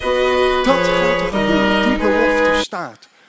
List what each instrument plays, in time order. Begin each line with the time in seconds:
0.00 bassoon B3, viola F#4, oboe B4, violin D#5
0.65 bassoon F3, viola G#4, violin C#5
1.31 bassoon G3, viola D#4, oboe A#4, violin D#5
1.97 bassoon G#3, oboe G#4, violin B4